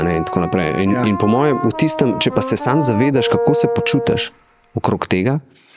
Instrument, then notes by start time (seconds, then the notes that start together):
trombone
0.00 F#4
0.85 F4
1.71 D#4
2.28 C4
2.58 D4
3.12 A#3